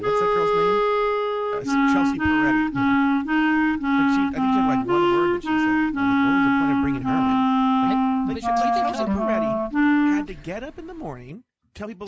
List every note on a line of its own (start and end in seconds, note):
0.00 1.62 G#4
1.63 2.15 C#4
2.15 2.70 D#4
2.71 3.24 C#4
3.24 3.78 D#4
3.78 4.32 C#4
4.33 4.85 C4
4.85 5.39 F4
5.43 5.92 D#4
5.92 7.00 C#4
7.02 8.37 C4
8.41 8.95 A#3
8.95 9.05 A3
9.05 9.16 G3
9.16 9.70 A3
9.71 10.25 D4